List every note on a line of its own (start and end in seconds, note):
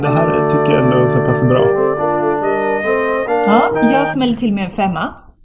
0.00 1.52 D3
0.00 1.52 A3
0.00 1.54 F#4
0.00 2.41 D5
1.54 1.75 G3
1.54 1.74 A#3
1.54 1.97 G4
1.74 1.97 A3
1.74 1.96 C4
1.97 2.20 A#3
1.97 2.82 D4
1.97 2.41 F4
2.20 2.40 A3
2.40 2.83 G3
2.40 2.85 A#4
2.40 3.27 D#5
2.82 3.26 A3
2.82 3.26 C4
2.82 3.28 C5
3.26 3.69 A#3
3.26 3.71 D4
3.26 4.15 A#4
3.26 3.71 F5
3.71 4.14 D#3
3.71 4.17 D#4
3.71 4.17 G5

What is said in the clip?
det här tycker jag ändå är så pass bra. Ja, jag smäller till med en femma.